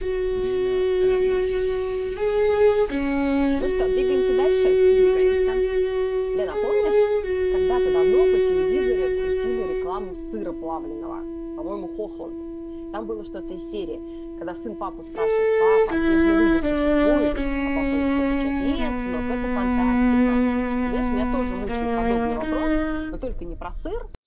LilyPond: \new Staff \with { instrumentName = "viola" } { \time 4/4 \tempo 4 = 83 fis'2. gis'4 | cis'4 fis'2.~ | fis'4 gis'4 fis'2~ | fis'2 e'2~ |
e'1~ | e'4 a'4 e'4 d'4 | cis'2 b2~ | b2 ais4 dis'4 | }